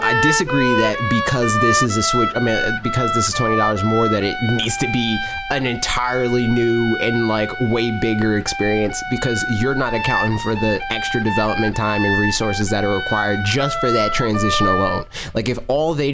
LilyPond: \new Staff \with { instrumentName = "oboe" } { \time 4/4 \tempo 4 = 128 a'4 b'4 cis''4 d''4 | e''4 fis''4 e''4 d''4 | e''4 fis''4 g''2 | fis''1~ |
fis''2 g''4 fis''4~ | fis''4 a''4 ais''8 a''8 g''4 | a''8 g''8 a''4. g''8 fis''4~ | fis''4 e''4. d''4. | }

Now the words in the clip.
I disagree that because this is a Switch, I mean, because this is twenty dollars more, that it needs to be an entirely new and like way bigger experience. Because you're not accounting for the extra development time and resources that are required just for that transition alone. Like if all they